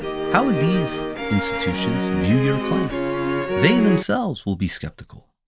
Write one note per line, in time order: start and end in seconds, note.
0.00 1.15 D#3
0.00 1.16 A#3
0.00 1.15 G4
0.00 1.16 D#5
1.15 1.72 A#3
1.15 2.29 C#4
1.15 2.30 A#4
1.15 1.73 F5
1.72 2.30 F#3
1.72 2.89 D#5
2.29 2.89 G#3
2.29 2.86 C4
2.29 2.60 G#4
2.61 2.90 F#4
2.88 3.47 C#3
2.88 3.44 C#4
2.88 3.48 F4
2.88 4.03 C#5
3.44 4.03 F#3
3.44 3.73 F#4
3.44 3.77 A#4
3.74 4.03 E4
3.74 4.03 G#4